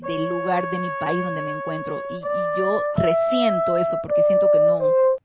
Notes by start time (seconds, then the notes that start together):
0.02 C#5
2.22 D5
2.96 E5
4.08 D5
4.80 C5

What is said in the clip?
del lugar de mi país donde me encuentro. Y, yo resiento eso porque siento que no,